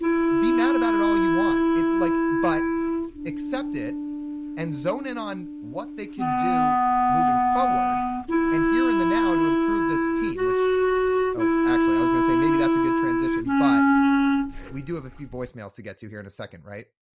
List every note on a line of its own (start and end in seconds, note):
0.00 3.09 E4
3.09 6.17 D4
6.17 8.24 B3
8.29 10.34 E4
10.34 11.36 F#4
11.36 13.43 E4
13.44 14.48 C#4